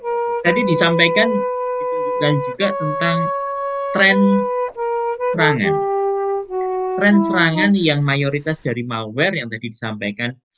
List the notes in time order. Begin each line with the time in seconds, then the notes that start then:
0.00 A#4
0.42 B4
2.58 C#5
4.07 B4
4.75 A#4
5.17 B4
5.36 A4
5.59 G4
6.45 F#4
7.06 E4
7.51 D#4